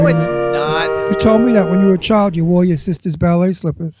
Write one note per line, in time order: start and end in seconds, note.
0.00 0.67 A#3
0.00 0.65 F4
0.00 1.97 A#4
0.00 0.67 D5
0.66 1.97 D#3
0.66 1.95 G4
0.66 1.97 D#5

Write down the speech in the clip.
No, it's not. You told me that when you were a child, you wore your sister's ballet slippers.